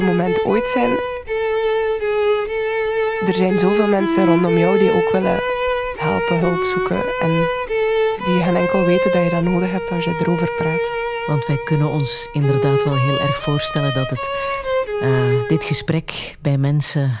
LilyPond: \new Staff \with { instrumentName = "violin" } { \time 4/4 \tempo 4 = 121 gis'8 a'8 b'4. a'4. | gis'4 a'2 gis'4 | e'4 a'4. b'4. | ais'4 fis'4 b'4. a'8~ |
a'8 b'8 c''2 ais'4~ | ais'1~ | ais'4 gis'4 cis''4 dis''4~ | dis''8 cis''4 c''8 gis'2 | }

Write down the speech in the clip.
moment ooit zijn, er zijn zoveel mensen rondom jou die ook willen helpen, hulp zoeken. En die gaan enkel weten dat je dat nodig hebt als je erover praat. Want wij kunnen ons inderdaad wel heel erg voorstellen dat het, eh, dit gesprek bij mensen